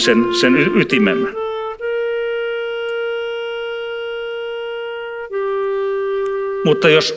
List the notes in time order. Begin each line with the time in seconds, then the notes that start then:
0.00 F4
0.87 G4
1.31 A4
1.78 A#4
5.30 G4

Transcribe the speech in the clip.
sen, sen ytimemme. Mutta jos,